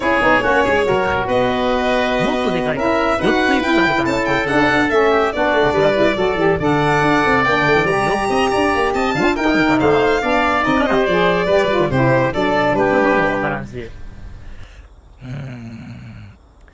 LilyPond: <<
  \new Staff \with { instrumentName = "violin" } { \time 4/4 \tempo 4 = 141 cis''2. dis''4~ | dis''2~ dis''8 e''4 fis''8~ | fis''8 g''4 a''8 g''8 fis''4 e''8~ | e''8 d''2. fis''8~ |
fis''4. g''4 ais''4.~ | ais''4 a''4 g''4 f''4~ | f''4 dis''4 d''2 | c''4 d''4 b'2 | }
  \new Staff \with { instrumentName = "oboe" } { \time 4/4 gis'4 fis'8 gis'8 ais'4 b'4~ | b'2~ b'8 ais'4 b'8~ | b'4. a'2~ a'8 | g'8 fis'4 b'4 a'4 d''8~ |
d''2.~ d''8 dis''8 | d''4 dis''8 f''8 ais'4 c''4 | d''4. c''4. b'4 | g'4 a'4 g'2 | }
  \new Staff \with { instrumentName = "saxophone" } { \time 4/4 e'8 dis'8 cis'4 fis'2~ | fis'2~ fis'8 e'4 fis'8~ | fis'8 e'2 d'4 cis'8~ | cis'8 d'4. e'8 fis'8 g'8 a'8~ |
a'4. d'4 g'4.~ | g'4. f'8 dis'2 | d'4 dis'8 g'8 gis'4 g'8 f'8 | e'4 d'2. | }
  \new Staff \with { instrumentName = "tuba" } { \time 4/4 cis'8 b8 ais8 gis8 fis4 b4~ | b2~ b8 cis'4 dis'8~ | dis'8 e'4 cis'4 d'4 a8~ | a8 b8 a8 g4 fis8 e8 d8~ |
d8 d'8 c'8 ais8 a8 g4 c'8 | d'8 ais8 c'8 d'8 dis'4 a4 | b4 c'4 f4 g4 | c4 fis4 g2 | }
>>